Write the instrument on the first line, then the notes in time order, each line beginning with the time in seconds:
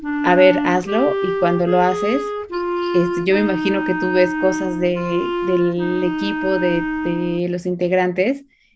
clarinet
0.00 D4
0.84 G4
1.63 G#4
2.50 F4
3.27 D#4
4.92 F4
5.76 D#4